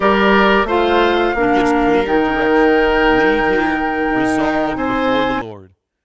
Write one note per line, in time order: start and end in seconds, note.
0.00 0.64 G3
0.00 0.66 G4
0.00 0.67 A#4
0.00 0.67 D5
0.64 1.32 A3
0.64 1.36 F4
0.64 1.35 C5
0.64 2.05 F5
1.34 2.03 A#3
1.34 2.04 D4
1.34 4.77 A#4
2.04 4.09 D#3
2.04 5.42 D#4
2.04 4.76 G5
4.09 4.76 D#4
4.76 5.42 C4
4.76 5.42 C5
4.76 5.42 G#5